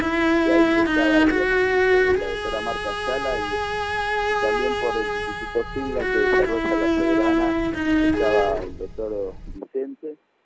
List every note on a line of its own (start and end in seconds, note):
0.00 0.86 E4
0.86 1.29 D#4
1.30 2.15 F#4
2.15 6.00 G#4
6.01 6.43 F#4
6.44 7.73 E4
7.74 8.13 D#4
8.13 8.56 G#4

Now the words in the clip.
y ahí estaba, digamos, eh, la doctora Marta Ayala y, también por el Instituto Finland que desarrolla la soberana estaba el doctor Vicente,